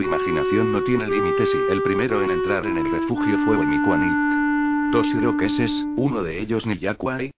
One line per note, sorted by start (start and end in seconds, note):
0.00 1.03 F#4
1.05 2.05 G4
2.05 2.57 F#4
2.60 3.11 E4
3.11 6.22 D4